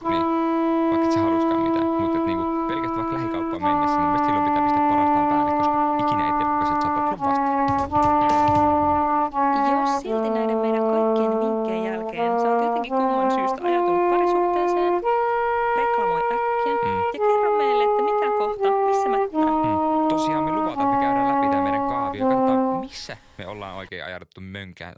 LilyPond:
\new Staff \with { instrumentName = "saxophone" } { \time 4/4 \tempo 4 = 84 e'1~ | e'4 d'2.~ | d'2 cis'4 d'4~ | d'4 cis'4 a2~ |
a4 ais4 c'4 f'4~ | f'4 ais'2. | gis'2 g'4 dis'4~ | dis'4 cis'2 c'4 | }